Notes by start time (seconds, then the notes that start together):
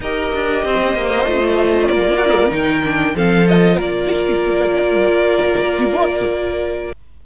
0.00 D#4 G4 A#4 D#5
0.33 D4
0.64 C4 C5
0.94 A#3
1.25 A3 F4
1.87 A#3 A#4 D5
2.50 D#3 D#4 G5
2.84 D4
3.15 F3 C4 A4 F5
3.46 F4 D#5
3.76 A#3 A#4 D5